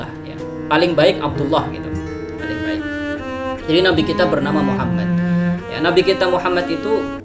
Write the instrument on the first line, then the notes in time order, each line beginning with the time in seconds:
cello
0.00 D#3
2.38 D#4
2.79 D4
3.18 C4
3.59 A#3
3.96 G#3
4.40 G3
4.80 F3
5.59 A#3
6.00 C4
6.40 C#4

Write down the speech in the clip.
lah ya. Paling baik Abdullah gitu paling baik. Jadi nabi kita bernama Muhammad. Ya nabi kita Muhammad itu